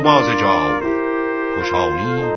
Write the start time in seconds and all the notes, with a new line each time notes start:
0.00 D4 F4 A#4 D5
0.81 E4 G4 C5
1.59 F4
2.01 A4
2.21 D#4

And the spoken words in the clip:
باز جای. کشانی